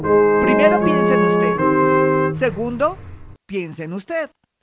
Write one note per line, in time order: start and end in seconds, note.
0.00 0.41 G#3
0.00 1.56 G#3
0.00 0.78 D#4
0.00 0.80 C5
0.42 0.80 F#3
0.80 1.54 F3
0.80 1.58 G#4
0.80 1.57 C#5
1.54 2.32 D#3
1.54 2.34 C4
1.54 2.36 G4
1.54 2.35 C5